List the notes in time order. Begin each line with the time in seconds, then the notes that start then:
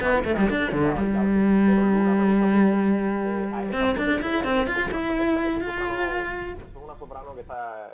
0.00 B3
0.24 A3
0.37 G3
0.49 D4
0.72 D3
0.96 G3
3.72 C4
3.97 D4
4.21 E4
4.44 C4
4.66 F4
4.91 E4
5.60 F4